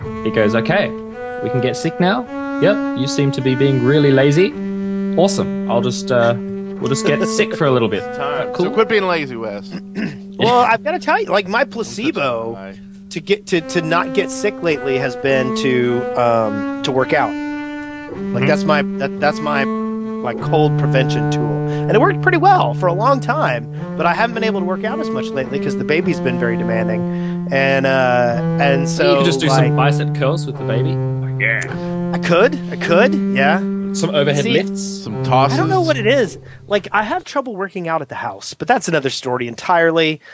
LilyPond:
\new Staff \with { instrumentName = "double bass" } { \time 4/4 \tempo 4 = 53 a4 b4 cis'4 d'4 | g2 a4 b4 | g1 | c'4 b8 a8 b8 cis'8 d'4 |
g4 a4 d2~ | d4 f8 g8 a8 g8 f4~ | f4 e4 d4 c4 | f4 g2 c4 | }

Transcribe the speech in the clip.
it goes, "Okay, we can get sick now." Yep, you seem to be being really lazy. Awesome. I'll just uh, we'll just get sick for a little bit. It's time. Cool? So quit being lazy, Wes. well, I've got to tell you, like my placebo to get to to not get sick lately has been to um, to work out. Like mm-hmm. that's my that, that's my my cold prevention tool, and it worked pretty well for a long time. But I haven't been able to work out as much lately because the baby's been very demanding, and uh, and so you could just do like, some bicep curls with the baby. yeah, I could, I could, yeah. Some overhead See, lifts, some tosses. I don't know what it is. Like I have trouble working out at the house, but that's another story entirely.